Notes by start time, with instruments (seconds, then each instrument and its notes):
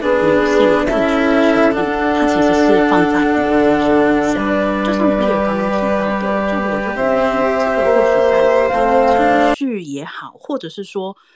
0.00 bassoon B3, cello D4, violin G#4, flute B4
0.86 bassoon C#4, cello E4, violin A4, flute E5
1.71 cello D4, bassoon D4, flute F#5
3.48 bassoon D3
4.35 bassoon G3, violin B4, flute D5
5.21 cello G4
6.94 bassoon C4, violin C5, flute E5
7.84 bassoon A#3
8.67 bassoon A3, cello C4, flute F5
9.16 cello D4